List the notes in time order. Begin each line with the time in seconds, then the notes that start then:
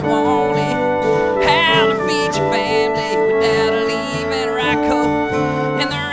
0.00 D4 A4 F#5
0.36 C#4
0.67 B3 B4
1.02 A3
1.34 G3 E5
1.64 A3 C#4 A4
1.97 F#3 D4 D5
2.32 G3 B4 E5
2.66 A3 A4
3.31 C#4
4.61 D4 F#5
5.29 D3 C4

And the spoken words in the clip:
wanted. How to feed your family without leaving Cove. And there